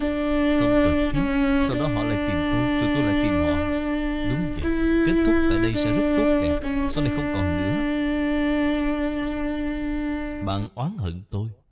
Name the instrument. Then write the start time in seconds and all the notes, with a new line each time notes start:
viola
0.00 D4
1.14 C#4
1.72 D4
4.62 E4
5.73 D4
6.62 C#4
6.94 D4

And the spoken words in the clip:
Không cần thiết. Sau đó họ lại tìm tôi, Rồi tôi lại tìm họ Đúng vậy. Kết thúc tại đây sẽ rất tốt đẹp. Sau này không còn nữa. Bạn oán hận tôi.